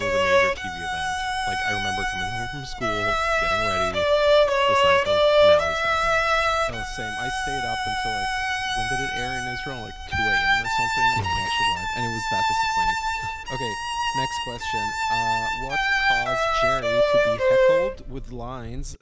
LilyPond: \new Staff \with { instrumentName = "violin" } { \time 4/4 \tempo 4 = 107 cis''4 fis''2.~ | fis''4 e''2 d''4 | cis''4 d''4 e''2 | fis''1~ |
fis''2 g''4 a''4 | ais''4 a''2. | ais''2 a''2 | g''4 e''4 d''4 c''4 | }